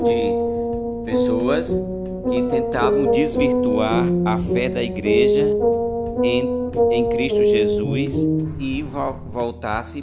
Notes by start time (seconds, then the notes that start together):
0.00 A#3
1.11 B3
1.68 F#3
2.24 B3
2.49 A#3
2.80 G#3
3.04 A#3
3.35 B3
3.89 F3
4.47 F#3
5.04 G#3
5.60 A#3
6.16 B3
6.75 A#3
7.28 G#3
7.83 C#3
8.13 D#3